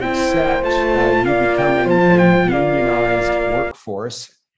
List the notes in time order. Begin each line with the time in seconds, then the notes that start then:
0.00 C4 E4 C5 G5
0.31 A#3
0.62 A3 F4 A5
1.24 A#3 D5 F5
1.57 G5
1.85 F3 C5 A5
2.18 G5
2.49 A#3 D5 F5